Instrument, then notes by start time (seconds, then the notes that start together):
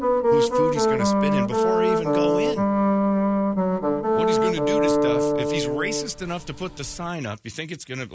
bassoon
0.00 B3
0.22 A#3
0.49 B3
0.74 A3
0.97 G3
1.50 A3
2.03 D3
2.55 G3
3.55 F#3
3.81 D3
4.01 A3
4.55 D3